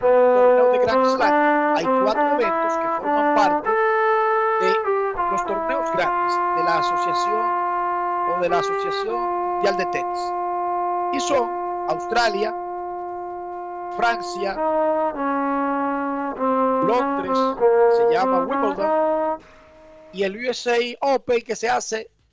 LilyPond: \new Staff \with { instrumentName = "trombone" } { \time 4/4 \tempo 4 = 99 b4. c'8 d'4 c'8 d'8 | e'4 d'4 a'2 | g'8 f'8 e'4 f'2~ | f'2 g'4 f'4~ |
f'1~ | f'1 | dis'4 cis'2 c'4 | cis'8 c'8 ais4 c'8 cis'8 dis'4 | }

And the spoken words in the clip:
torneo de Grand Slam, hay cuatro eventos que forman parte de los torneos grandes de la asociación o de la Asociación Mundial de Tenis. Y son Australia, Francia, Londres, que se llama Wimbledon, y el USA Open que se hace